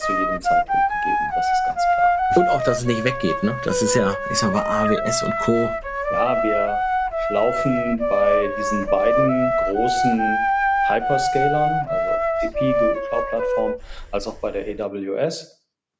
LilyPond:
\new Staff \with { instrumentName = "flute" } { \time 4/4 \tempo 4 = 139 dis''4 f''8 g''8 gis''4 fis''4 | f''4 fis''8 f''8 dis''8 cis''4.~ | cis''8 b'4 cis''4 dis''4 e''8~ | e''4. cis''8 d''8 e''4 fis''8~ |
fis''8 e''2 d''4 cis''8~ | cis''8 d''4 e''4 fis''4 g''8~ | g''4. fis''2 e''8~ | e''4 d''4 cis''4 b'4 | }